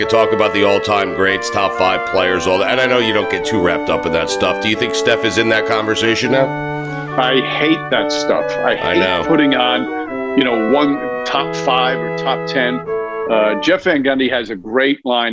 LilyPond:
<<
  \new Staff \with { instrumentName = "trumpet" } { \time 4/4 \tempo 4 = 140 e''2. d''4 | f''4 g''2 a''8 g''8 | fis''2 g''4 e''4~ | e''2~ e''8 fis''4.~ |
fis''8 d''2 fis''4 gis''8~ | gis''8 a''4 fis''2 e''8~ | e''4. dis''4 e''4.~ | e''2 cis''4 d''4 | }
  \new Staff \with { instrumentName = "horn" } { \time 4/4 cis''2. d''4~ | d''2 c''8 ais'8 a'4~ | a'4 b'2 a'4~ | a'1~ |
a'2~ a'8 d''4.~ | d''8 e''4 d''4 c''8 ais'8 g'8~ | g'8 c''4 b'2~ b'8~ | b'2 a'2 | }
  \new Staff \with { instrumentName = "trombone" } { \time 4/4 a'2 g'4 f'4~ | f'2 e'2 | d'2. cis'4~ | cis'2~ cis'8 d'4. |
cis'8 fis'2 a'4 b'8~ | b'8 a'2~ a'8 fis'8 e'8~ | e'8 fis'2 gis'4.~ | gis'2 e'4 d'4 | }
  \new Staff \with { instrumentName = "tuba" } { \time 4/4 a2. ais4~ | ais4 b4 c'4 cis'4 | d'4 b4 g4 a4~ | a2~ a8 d4.~ |
d2~ d8 d'4 cis'8 | b8 cis'4 d'4 dis'4 c'8~ | c'8 a4 b4 e4.~ | e2 a4 fis4 | }
>>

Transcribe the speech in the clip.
and talk about the all time greats, top five players, all that, and I know you don't get too wrapped up in that stuff. Do you think Steph is in that conversation now? I hate that stuff. I I hate know. putting on, you know, one top five or top ten. Uh, Jeff Van Gundy has a great line.